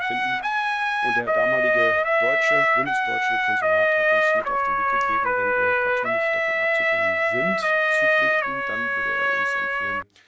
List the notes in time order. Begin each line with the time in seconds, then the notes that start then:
0.00 F#5
0.42 G#5
1.26 D#5
2.04 E5
2.85 F#5
3.61 D#5
4.45 C#5
5.25 B4
6.04 E5
7.61 D#5
8.41 C#5